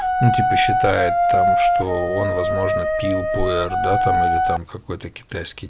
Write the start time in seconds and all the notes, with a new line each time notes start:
0.00 F#5
0.93 F5
1.85 D#5
3.67 F#5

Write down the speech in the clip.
ну, типа, считает там, что он, возможно, пил пуэр, да, там, или там какой-то китайский